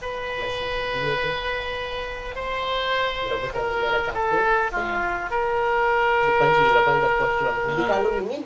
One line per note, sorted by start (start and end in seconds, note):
0.01 2.35 B4
2.35 3.52 C5
3.53 4.12 A#4
4.14 4.71 A4
4.71 5.30 F4
5.30 8.22 A#4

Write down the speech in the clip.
masih giginya tuh. Berapa lampu merah caku. nah, Depan sih kan ada pos tuh langsung Ah. dikalungin